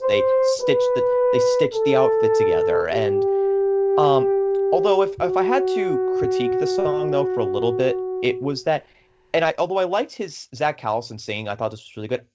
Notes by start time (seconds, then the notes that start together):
0.00 C5
0.59 B4
1.72 A4
2.90 G4
5.19 F#4